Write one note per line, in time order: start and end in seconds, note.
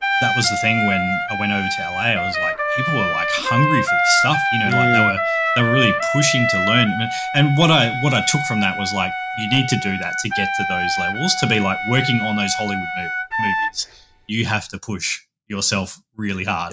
0.01 0.43 G5
0.43 1.28 F5
1.28 2.13 G5
2.15 2.33 F5
2.33 2.54 D#5
2.58 3.43 D5
3.44 3.86 C5
3.86 4.29 F5
4.32 4.70 G5
4.70 5.13 F5
5.16 5.58 E5
5.58 5.99 D5
5.99 6.85 E5
6.85 10.28 F#5
10.30 11.14 G5
11.14 13.28 F#5
13.30 13.73 A5